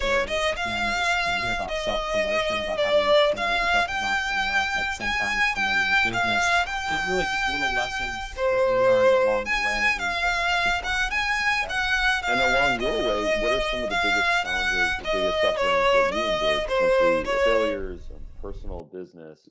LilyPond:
\new Staff \with { instrumentName = "violin" } { \time 4/4 \tempo 4 = 108 cis''8 dis''8 f''2 dis''4~ | dis''4 d''4 f''4 g''4~ | g''4 gis''4 g''4 f''4 | g''2. c''4~ |
c''4 gis''4 f''4. fis''8 | gis''4 fis''4 f''4 dis''4~ | dis''4 f''4 fis''4 dis''4 | cis''4 dis''4 c''4 cis''4 | }